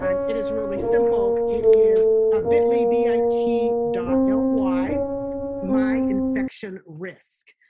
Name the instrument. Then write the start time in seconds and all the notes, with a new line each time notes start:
tuba
0.00 C#4
0.81 A#3
1.61 A3
2.43 A#3
4.06 C4
4.88 C#4
5.68 C4